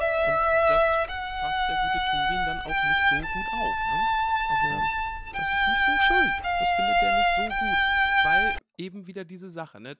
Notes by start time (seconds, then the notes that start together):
0.00 E5
1.08 F#5
2.67 G5
3.22 A5
5.32 G5
6.43 F5
7.49 G5